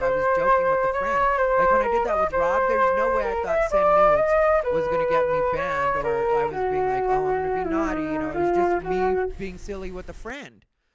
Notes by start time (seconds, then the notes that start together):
0.00 C5
0.93 C#5
1.37 C5
1.83 A#4
2.06 D#5
2.32 C5
3.22 A#4
3.46 E5
3.70 D5
4.16 D#5
4.63 B4
5.56 C#5
6.03 A#4
6.51 F#4
7.64 E4
7.86 D#4
8.34 F4
8.83 F#4